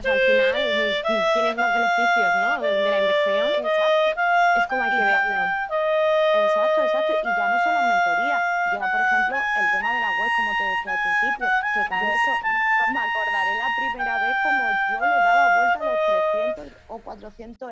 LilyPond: \new Staff \with { instrumentName = "clarinet" } { \time 4/4 \tempo 4 = 116 c''4 d''4 e''4 f''4~ | f''4 d''2 dis''4 | f''4 g''2 dis''4~ | dis''2 f''2~ |
f''4 fis''4 gis''4 ais''4~ | ais''4 gis''4 fis''8 gis''8 ais''4 | a''4 ais''2 g''4~ | g''4 f''4. dis''4. | }